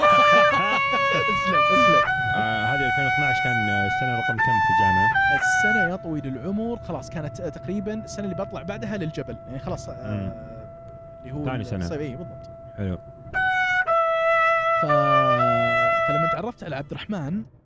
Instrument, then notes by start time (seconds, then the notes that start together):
trumpet
0.01 D5
0.50 C#5
1.52 D5
2.06 F#5
4.37 A5
5.14 G5
5.40 F#5
5.90 E5
13.33 F#5
13.86 E5
14.88 D5
15.38 E5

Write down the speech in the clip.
اسلم اسلم. آه هذه 2012 كان السنة رقم كم في الجامعة؟ السنة يا طويل العمر. خلاص كانت تقريبا السنة اللي بطلع بعدها للجبل. يعني خلاص آه اللي هو ثاني سنة. الصيف، إي، بالضبط. حلو. ف... فلما تعرفت على عبد الرحمن